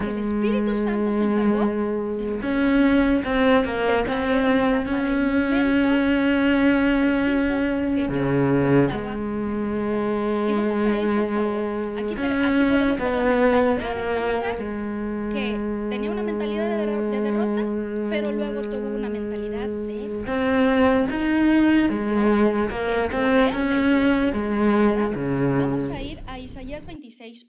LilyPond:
\new Staff \with { instrumentName = "cello" } { \time 4/4 \tempo 4 = 74 gis2. cis'4 | c'8 ais8 c'4 cis'2~ | cis'2 cis4 gis4~ | gis2. cis'4 |
b4 ais4 gis2~ | gis1~ | gis4 c'4 dis'4 gis4 | ais8 c'8 cis'4 gis4 cis4 | }